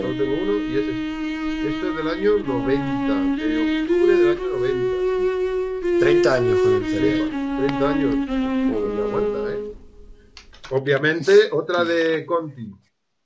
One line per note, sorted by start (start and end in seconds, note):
0.00 2.44 D#4
2.45 3.37 C#4
3.37 3.86 D#4
3.87 4.36 F4
4.37 5.82 F#4
5.82 6.31 F4
6.34 6.81 F#4
6.81 7.29 D#4
7.31 8.27 C#4
8.27 8.72 C4
8.72 9.70 G#3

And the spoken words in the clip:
Solo tengo uno y es este. Esto es del año 90, de octubre del año 90, tío. 30 años con el CD. 30 años. Y aguanta, ¿eh? Obviamente, otra de Conti.